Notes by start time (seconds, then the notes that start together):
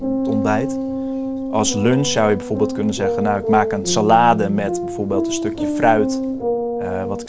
0.00 C4
1.68 B3
2.54 C4
2.99 A#3
3.42 A3
3.83 F3
4.66 F4
5.12 E4
5.57 D4
5.95 C4
6.40 A#3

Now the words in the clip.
het ontbijt. Als lunch zou je bijvoorbeeld kunnen zeggen, nou ik maak een salade met bijvoorbeeld een stukje fruit. Uh, wat ik